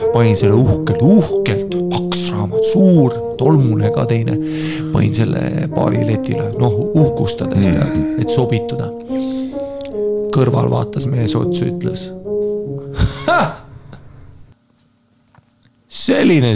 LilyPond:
\new Staff \with { instrumentName = "tuba" } { \time 4/4 \tempo 4 = 142 ais4 g8 dis8 ais4 g4 | f2 a4 ais4 | g8 dis8 ais4 dis2~ | dis4. dis'8 d'8 c'8 ais8 gis8~ |
gis8 ais4 c'8 d'8 dis'4 ais8~ | ais4. c'4 cis'4 gis8~ | gis2 cis8 dis8 f4 | fis4 gis4 cis2 | }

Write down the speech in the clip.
panin selle uhkelt, uhkelt, paks raamat, suur, tolmune ka teine. panin selle baari letile, noh uhkustades tead, et sobituda. kõrval vaatas mees otsa, ütles. selline